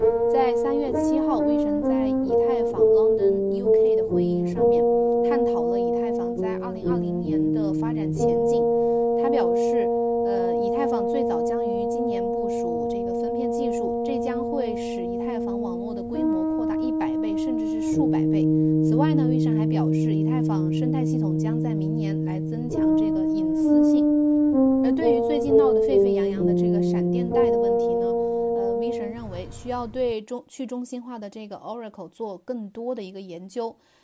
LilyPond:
\new Staff \with { instrumentName = "tuba" } { \time 4/4 \tempo 4 = 66 ais4 dis'8 d'8 c'8 ais8 a8 g8 | a8 f8 ais2 fis8 f8 | dis4 ais2.~ | ais1~ |
ais4.~ ais16 dis'2 dis16~ | dis1~ | dis4 dis'4 d'4 c'8 ais8 | a8 g8 f4 ais2 | }